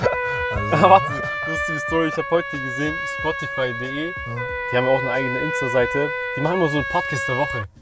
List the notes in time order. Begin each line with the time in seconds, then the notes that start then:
0.02 B4
0.56 C#5
1.09 D5
2.18 C#5
4.36 B4
6.53 C#5